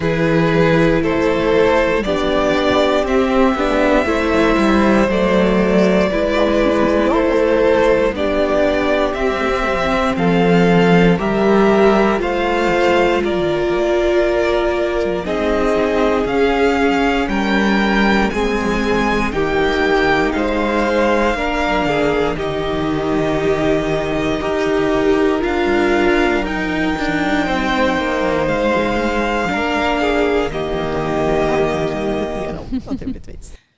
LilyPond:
<<
  \new Staff \with { instrumentName = "violin" } { \time 4/4 \tempo 4 = 59 b'4 c''4 d''4 e''4~ | e''4 d''2 c''4 | d''4 e''4 f''4 e''4 | f''4 d''2 dis''4 |
f''4 g''4 gis''4 g''4 | f''2 dis''2~ | dis''4 f''4 g''2 | f''2 dis''2 | }
  \new Staff \with { instrumentName = "violin" } { \time 4/4 gis'4 a'4 g'2 | c''2 b'4 a'4 | g'2 a'4 ais'4 | c''4 ais'2 gis'4~ |
gis'4 ais'4 gis'4 g'4 | c''4 ais'8 gis'8 g'2 | ais'2. c''4~ | c''4 ais'8 gis'8 g'2 | }
  \new Staff \with { instrumentName = "viola" } { \time 4/4 e'2 d'4 c'8 d'8 | e'4 a4 e'2 | d'4 c'2 g'4 | f'2. dis'4 |
cis'2 c'4 dis'4~ | dis'4 d'4 dis'2 | g'4 f'4 dis'2~ | dis'4 d'4 ais2 | }
  \new Staff \with { instrumentName = "cello" } { \time 4/4 e4 a4 b4 c'8 b8 | a8 g8 fis4 gis4 a4 | b4 c'4 f4 g4 | a4 ais2 c'4 |
cis'4 g4 gis4 ais4 | gis4 ais4 dis2 | dis'4 d'4 dis'8 d'8 c'8 ais8 | gis4 ais4 dis2 | }
>>